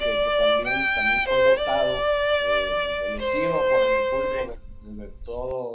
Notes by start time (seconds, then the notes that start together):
0.00 D5
0.64 G5
1.26 C5
1.57 D5
3.19 C5